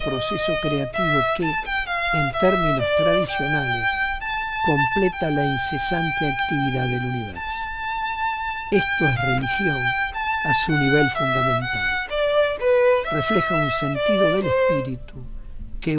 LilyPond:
\new Staff \with { instrumentName = "violin" } { \time 4/4 \tempo 4 = 129 dis''2 e''4 a''8 g''8 | f''4 e''4 d''4 g''4~ | g''4 a''2 g''4~ | g''2.~ g''8. a''16~ |
a''2~ a''8. g''4 f''16~ | f''16 g''4. a''4~ a''16 fis''4 | e''4 fis''4 d''4 b'4 | e''2 d''4 c''4 | }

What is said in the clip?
proceso creativo que, en términos tradicionales, completa la incesante actividad del universo. Esto es religión a su nivel fundamental. Refleja un sentido del espíritu que